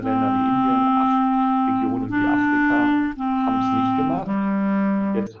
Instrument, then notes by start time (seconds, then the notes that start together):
clarinet
0.00 C4
2.08 D4
3.16 C4
4.22 G3